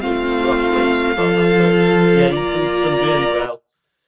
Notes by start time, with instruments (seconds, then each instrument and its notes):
0.00 cello A3, viola C4, violin F4 F5
1.15 cello F3, viola F4, violin A4
2.30 cello A#3, violin D5 A#5